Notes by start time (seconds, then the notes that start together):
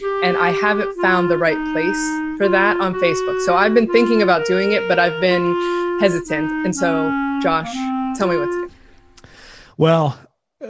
0.00 G4
0.94 F4
1.46 D#4
2.39 F4
2.89 F#4
3.84 F4
4.34 A#4
5.27 F4
6.24 D#4
6.73 C#4
7.61 A#3
7.72 C4
8.18 F4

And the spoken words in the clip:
And I haven't found the right place for that on Facebook. So I've been thinking about doing it, but I've been hesitant. And so, Josh, tell me what to do. Well,